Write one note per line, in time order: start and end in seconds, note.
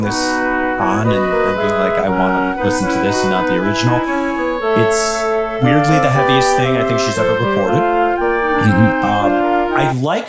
0.00 1.03 B2
0.00 0.77 D#4
0.00 1.03 F#4
0.00 0.76 B4
0.77 1.03 E4
0.77 1.04 C#5
1.03 1.29 B3
1.03 1.55 F#4
1.03 2.04 B4
1.03 1.55 D#5
1.30 1.52 A#3
1.52 2.03 G#3
1.52 2.06 G#4
1.52 2.03 E5
2.03 2.57 F#3
2.03 2.57 C#4
2.03 2.56 A#4
2.03 3.56 F#5
2.56 2.80 B3
2.56 2.82 D#4
2.56 4.06 B4
2.80 3.04 C#4
2.80 3.08 E4
3.04 3.29 D#4
3.04 3.34 F#4
3.33 3.58 B3
3.33 3.59 D#4
3.57 3.84 E4
3.57 4.58 E4
3.57 4.59 G#5
3.84 4.07 D#4
4.06 4.33 C#4
4.06 5.58 C#5
4.36 4.60 B3
4.58 5.61 A3
4.58 6.11 A4
4.58 5.61 E5
5.61 5.86 D4
5.61 6.63 D5
5.61 6.12 F5
5.89 6.12 C4
6.12 6.61 B3
6.12 7.13 G4
6.12 6.64 G5
6.61 7.12 C4
6.61 8.16 C5
6.61 7.15 E5
7.13 7.40 F3
7.13 7.39 A4
7.13 7.66 C5
7.40 7.62 G3
7.40 7.66 G4
7.62 8.13 A3
7.62 8.41 F4
7.62 8.16 F5
8.16 8.66 A#3
8.16 8.69 D5
8.16 9.17 G5
8.41 8.53 D#4
8.53 8.65 D4
8.66 9.16 C4
8.66 9.19 D#4
8.66 9.42 C5
9.18 9.68 D4
9.18 9.92 F4
9.18 9.69 F5
9.42 9.92 A#4
9.68 9.92 D#4
9.68 9.92 G5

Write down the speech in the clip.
this on and, and being like, I want to listen to this and not the original. It's weirdly the heaviest thing I think she's ever recorded. Um, I like